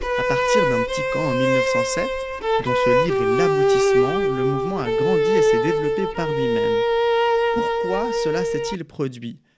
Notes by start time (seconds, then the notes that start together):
0.02 B4
0.87 C5
2.41 A4
2.65 B4
3.08 G4
4.84 A4
6.14 A#4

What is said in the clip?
À partir d'un petit camp en 1907, dont ce livre est l'aboutissement, le mouvement a grandi et s'est développé par lui-même. Pourquoi cela s'est-il produit?